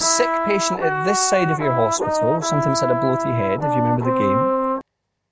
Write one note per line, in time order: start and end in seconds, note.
0.00 0.78 E4
0.81 1.60 F#4
1.60 2.00 E4
2.01 2.41 D#4
2.41 3.59 E4
3.59 3.99 D4
4.03 4.81 C4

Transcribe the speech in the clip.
sick patient at this side of your hospital, sometimes had a bloaty head, if you remember the game,